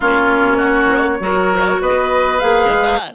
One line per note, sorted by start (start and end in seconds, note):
0.00 1.20 A#3
0.00 1.19 C#4
0.00 0.57 F4
0.00 1.82 C#5
0.57 1.17 F#4
1.19 1.80 F#3
1.19 2.39 F#4
1.19 1.81 A#4
1.81 2.41 B3
1.81 3.00 B4
1.81 2.39 D#5
2.39 2.69 A#3
2.39 3.00 G#4
2.39 2.99 F5
2.69 2.98 G#3